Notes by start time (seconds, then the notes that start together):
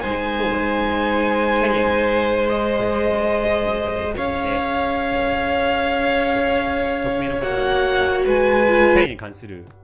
0.00 G#3 D#4 C5 G#5
2.49 G#4 D#5
4.16 C#4 C#5 F5
7.41 A#3 F#4 F#5
8.25 G#3 B4 G#5
8.68 F4